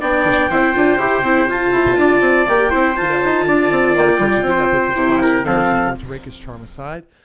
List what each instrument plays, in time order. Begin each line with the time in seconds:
0.00 bassoon B3, viola D4, trumpet D5, clarinet G5
0.50 bassoon C4, viola E4, trumpet C5
0.73 bassoon D4, viola F4
0.98 bassoon E4, viola G4
1.23 bassoon C4, viola E4
1.47 bassoon F4, viola F4, clarinet A5
1.71 bassoon E4
1.97 bassoon D4, trumpet D5
2.20 bassoon C4
2.48 bassoon A#3, viola G4, clarinet G5
2.70 bassoon C4, viola E4, trumpet C5
2.95 viola F4, bassoon F4, clarinet A5
3.24 bassoon D#4
3.47 bassoon D4, trumpet D5
3.71 bassoon C4
3.97 bassoon A#3, clarinet G5
4.18 bassoon G3
4.41 bassoon C4
4.49 trumpet C5
4.95 bassoon C3, viola E4
5.21 trumpet A#4
5.44 bassoon F3, viola C4, trumpet A4, clarinet F5